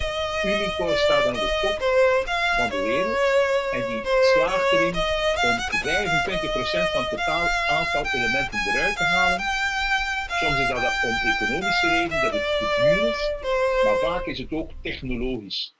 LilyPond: \new Staff \with { instrumentName = "violin" } { \time 4/4 \tempo 4 = 134 dis''2 d''4 dis''4 | c''4 f''4 cis''2~ | cis''4 c''4 cis''4 dis''4 | f''8 fis''16 gis''16 fis''8 f''8 dis''2 |
f''2 g''4 gis''4 | f''4 g''2 f''4 | g''2 f''4 e''8 d''8~ | d''2 c''2 | }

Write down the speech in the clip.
Umicore staat aan de top van de wereld en die slaagt erin om 25% van het totaal aantal elementen eruit te halen. Soms is dat om economische redenen, dat het te duur is, maar vaak is het ook technologisch.